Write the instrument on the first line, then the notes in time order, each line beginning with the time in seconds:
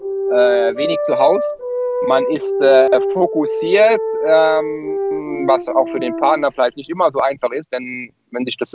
horn
0.00 G4
0.75 D5
1.59 B4
2.38 G4
3.20 A4
4.82 G4
5.25 F4
5.65 E4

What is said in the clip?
äh, wenig zu Hause man ist äh, fokussiert, ähm, was auch für den Partner vielleicht nicht immer so einfach ist, denn wenn sich das